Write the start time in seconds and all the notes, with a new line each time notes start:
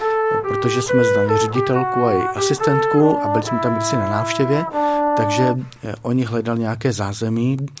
0.00 A4
0.43 G4
0.87 B4
1.28 A4
1.54 G4
1.74 F#4
2.36 G4
2.59 A4
3.01 D4
3.45 E4
4.72 D4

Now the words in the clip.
protože jsme znali ředitelku a její asistentku a byli jsme tam kdysi na návštěvě, takže eh, oni hledali nějaké zázemí,